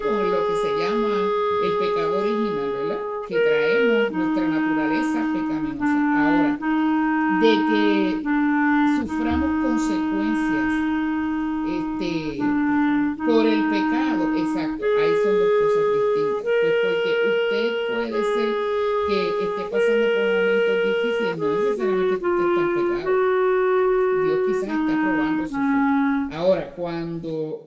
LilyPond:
\new Staff \with { instrumentName = "clarinet" } { \time 4/4 \tempo 4 = 73 gis'1 | ais'4 dis'2 d'4 | dis'2 d'4 dis'4~ | dis'2. d'4 |
dis'2 gis'2 | ais'2 gis'2 | ais'2 gis'8 fis'8 f'4 | fis'2 dis'4 cis'4 | }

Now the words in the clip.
con lo que se llama el pecado original, ¿verdad? Que traemos nuestra naturaleza pecaminosa. Ahora, de que suframos consecuencias este, por el pecado. Por el pecado, exacto. Ahí son dos cosas distintas. Pues porque usted puede ser que esté pasando por momentos difíciles, no necesariamente que usted está en pecado. Dios quizás está probando su fe. Ahora, cuando